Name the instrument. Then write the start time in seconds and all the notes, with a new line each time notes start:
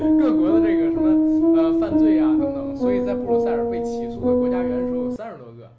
tuba
0.00 D#4
0.48 E4
0.95 D#4
1.40 E4
1.90 D#4
2.37 C#4
2.80 B3
3.26 A#3
4.22 B3